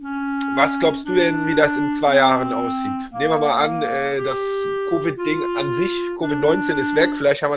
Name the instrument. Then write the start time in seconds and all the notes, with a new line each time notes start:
clarinet
0.00 C#4
1.03 D4
2.05 C4
3.11 A#3
4.15 G4
5.15 F4
6.19 D4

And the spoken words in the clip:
was glaubst du denn, wie das in zwei Jahren aussieht? Nehmen wir mal an, äh, das Covid-Ding an sich, Covid-19 ist weg, vielleicht haben wir